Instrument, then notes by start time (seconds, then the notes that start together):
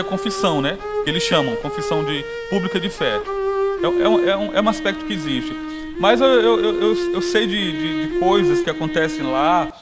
viola
0.00 G4
0.79 G#4
1.08 A#4
1.62 G#4
2.15 A#4
2.97 G#4
3.25 G4
3.78 F4
4.33 D#4
5.94 F4
7.58 D#4
8.10 F4
8.69 D#4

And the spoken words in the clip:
a confissão, né? que eles chamam, confissão de, pública de fé. É, é, um, é, um, é um aspecto que existe. Mas eu, eu, eu, eu sei de, de, de, coisas que acontecem lá,